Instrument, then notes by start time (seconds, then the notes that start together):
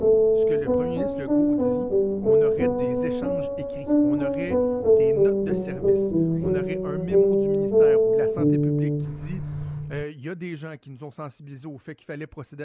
tuba
0.00 A3
0.66 B3
0.96 C#4
1.28 D4
1.58 B3
1.90 G3
2.24 A3
2.59 B3
3.22 C#4
3.87 D4
4.17 C#4
4.50 B3
4.84 A3
5.16 G3
5.48 F#3
5.82 G3
6.10 E3
6.44 F#3
7.10 G3
7.71 A3
8.37 D3